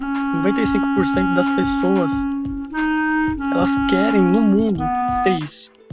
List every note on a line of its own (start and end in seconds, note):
0.00 2.69 C#4
2.70 3.35 D#4
3.35 4.70 C#4
4.76 5.39 B3